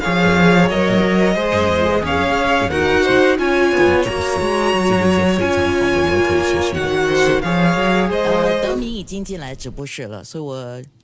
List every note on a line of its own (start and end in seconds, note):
0.00 0.69 F3
0.00 0.70 G#4
0.00 1.34 C#5
0.00 0.67 F5
0.69 1.35 F#3
0.69 1.35 A#4
0.69 2.04 D#5
1.34 2.02 G#3
1.34 2.69 G#4
1.34 2.02 C5
2.03 2.70 C#4
2.03 2.70 C#5
2.03 2.70 F5
2.70 3.38 D#4
2.70 3.37 F#4
2.70 3.03 A#4
2.70 3.37 F#5
3.03 3.37 C5
3.37 3.72 C#4
3.37 4.04 F4
3.37 7.08 C#5
3.37 4.05 G#5
3.72 4.05 B3
4.05 4.40 A#3
4.05 5.38 F#4
4.05 5.39 A#5
4.40 4.73 G#3
4.73 5.39 F#3
5.38 6.07 C#4
5.38 6.73 F4
5.38 6.74 G#5
6.08 6.75 A#3
6.73 7.42 D#3
6.73 7.41 F#4
6.73 7.41 F#5
7.08 7.42 C5
7.41 7.76 F3
7.41 8.62 G#4
7.41 8.09 C#5
7.41 8.09 F5
7.76 8.10 F#3
8.09 8.77 G#3
8.09 8.77 C5
8.09 8.79 D#5
8.63 8.80 F#4